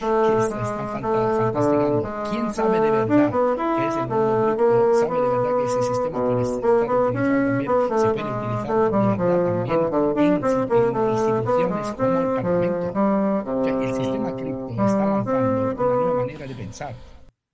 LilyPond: \new Staff \with { instrumentName = "bassoon" } { \time 4/4 \tempo 4 = 118 a4 gis4 a4 d4 | gis4 a4 d'8 b8 e'4 | a4 ais4 b2 | b,4 ais8 b8 cis'4 b8 a8 |
gis4 a8 g8 f4 e8 d8 | d'8 c'8 ais8 a4 b8 gis8 c'8~ | c'8 f4 g4 c4.~ | c4 g4 c'4 b4 | }